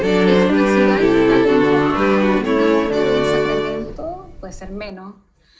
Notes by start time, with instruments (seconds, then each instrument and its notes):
0.00 cello F#3, viola D4, violin A4 D5
0.28 violin C5
0.49 cello G3, violin G4 B4
0.99 cello C3, viola E4, violin A4
1.46 cello D3, viola D4, violin F#4
1.94 cello G3, violin G4 B4
2.20 violin F#4
2.41 cello A3, viola A3, violin E4 C#5
2.90 cello D3, violin F#4 D5